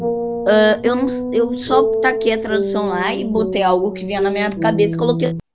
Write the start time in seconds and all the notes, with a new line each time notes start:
0.00 A#3
0.83 B3
1.69 A3
2.48 G3
3.34 F#3
4.16 G3
4.56 E3